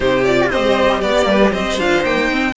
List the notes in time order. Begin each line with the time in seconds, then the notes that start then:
0.00 C3 D#4 G4 C5
0.24 F4 D5
0.50 C4 G4 C5 D#5
1.01 B3 D5
1.26 G3 B4
1.51 C4 C5 D#5
1.77 D4 F4 F5
2.02 A#3 D#4 G5
2.31 C4